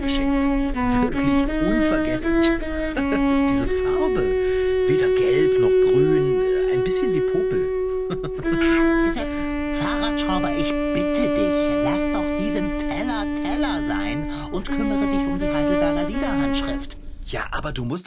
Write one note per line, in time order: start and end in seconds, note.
0.00 0.73 C#4
0.74 1.10 B3
1.14 1.47 C#4
1.47 2.20 D#4
2.23 2.59 E4
2.60 2.95 D#4
2.95 3.66 C#4
3.66 8.42 F#4
8.43 9.16 E4
9.16 14.65 D4
14.67 15.39 C#4
15.39 16.11 D4
16.11 16.84 C#4